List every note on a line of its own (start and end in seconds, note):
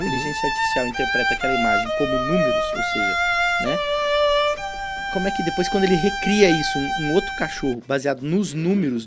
0.00 0.91 A5
0.93 1.38 G5
1.40 1.85 F5
1.85 2.74 D#5
2.74 3.65 F5
3.65 4.56 D5
4.57 7.75 G5